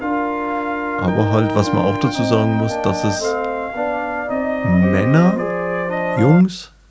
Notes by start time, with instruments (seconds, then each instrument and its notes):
0.00 tuba D4, trombone F4, horn A#4, trumpet F5
1.06 trombone D#4, tuba D#4, trumpet G5
1.60 tuba D4, trombone F4
2.13 tuba C4, trombone D#4, horn D#5
2.67 tuba A#3, trombone D4
3.19 tuba A3, trombone C4, trumpet F5
3.74 tuba B3, trombone D4, horn D5
4.26 tuba C4, trombone D#4, trumpet D#5
4.81 trombone G4, horn C5
5.35 tuba F3, trombone G#4, trumpet D5
5.87 trombone D4, trumpet D#5
6.17 trumpet F5